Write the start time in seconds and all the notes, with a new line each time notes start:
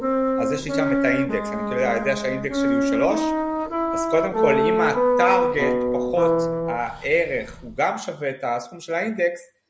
0.00 C4
0.67 C#4
1.27 G#3
2.48 C#4
3.08 D#4
3.69 E4
4.32 A3
4.92 B3
5.56 B2
6.14 E3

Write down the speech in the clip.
אז יש לי שם את האינדקס, אני כאילו יודע שהאינדקס שלי הוא שלוש, אז קודם כל אם הטארגט פחות הערך הוא גם שווה את הסכום של האינדקס,